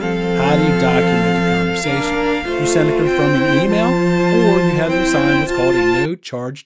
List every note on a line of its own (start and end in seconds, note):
0.00 1.84 F3
0.00 1.82 C4
0.00 1.82 A4
0.00 3.03 F5
1.82 2.44 A#3
1.82 2.44 D4
1.82 2.43 A#4
2.44 3.06 A3
2.44 3.35 F4
2.44 6.05 C5
3.06 3.66 C4
3.06 3.66 G5
3.35 3.64 E4
3.64 4.86 F3
3.64 4.85 F4
3.64 4.88 A5
4.86 5.46 C4
4.86 5.46 E4
4.86 5.48 G5
5.46 6.05 F4
5.46 6.05 A5